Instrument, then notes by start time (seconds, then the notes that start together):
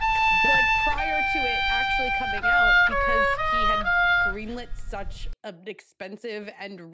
oboe
0.00 A5
0.97 G5
2.42 F5
2.90 C#5
3.37 D#5
3.84 F5